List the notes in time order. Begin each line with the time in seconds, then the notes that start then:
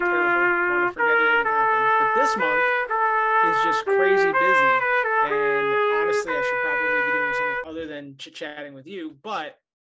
0.00 F4
0.98 A#4
1.44 A4
2.38 B4
2.89 A4
3.86 G4
4.33 C5
4.80 B4
5.04 A4
5.30 G#4
6.27 B4